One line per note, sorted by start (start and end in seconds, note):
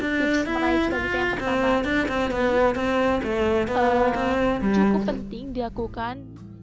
0.00 0.45 D4
0.45 0.91 E4
0.91 1.37 F4
1.39 1.84 C4
1.84 2.07 D4
2.08 2.30 C4
2.30 2.75 B3
2.75 3.21 C4
3.23 3.67 A3
3.67 4.13 B3
4.14 4.60 C4
4.60 5.07 G3